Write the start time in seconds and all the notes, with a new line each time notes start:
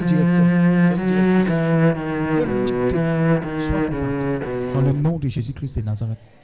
0.00 F3
0.97 F#3
1.48 E3
1.95 D#3
2.45 B2
2.93 E3
3.42 D#3
3.91 C#3
4.44 B2